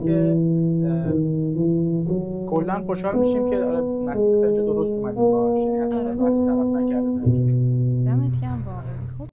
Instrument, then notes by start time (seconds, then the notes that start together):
tuba
0.00 E3
1.05 D#3
1.55 E3
2.08 F#3
3.13 B3
4.12 G#3
5.15 A#3
6.17 B3
7.24 B2